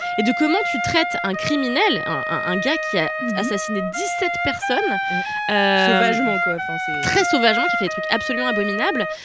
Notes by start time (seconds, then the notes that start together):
0.00 F5
1.33 D#5
3.93 F5
4.61 G5
5.24 G#5
5.90 F5
6.57 F#5
7.20 F5
7.86 D#5